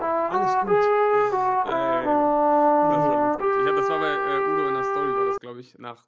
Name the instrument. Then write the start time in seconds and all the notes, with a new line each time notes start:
trombone
0.00 E4
0.32 F#4
0.66 G#4
1.31 F#4
1.69 E4
2.03 D4
3.40 G4